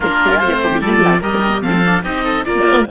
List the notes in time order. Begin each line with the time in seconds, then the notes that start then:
0.00 A#3 D4 F4 A#4
0.39 A3 C4 C5
0.62 G4
0.81 G3 F4 A4 D5
0.99 F3
1.20 G3 G4 A#4 D#5
1.61 F3 C4 A4 F5
1.84 D4
2.03 C4 D#4 G4 D#5
2.23 A4
2.45 A#3 F4 A#4 D5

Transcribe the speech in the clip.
festivali yapabilirlerse bir gün ee,